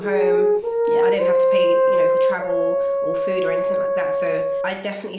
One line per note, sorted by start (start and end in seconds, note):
0.00 0.60 G#4
0.62 1.17 A#4
1.17 2.37 C5
2.38 4.78 C#5